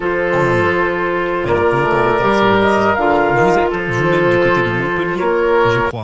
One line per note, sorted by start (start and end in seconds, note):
0.00 1.47 F3
0.00 2.20 F4
0.00 1.47 A4
0.00 1.46 C5
1.46 1.82 A#3
1.46 3.69 A#4
1.46 2.57 D5
1.82 2.19 A3
2.20 2.96 G3
2.20 2.94 G4
2.61 2.94 D#5
2.94 3.33 D3
2.94 5.91 F4
2.94 3.69 F5
3.34 3.71 D#3
3.70 5.20 F3
3.70 5.18 A4
3.70 5.17 C5
5.17 5.91 A#3
5.17 5.91 A#4
5.17 5.91 C#5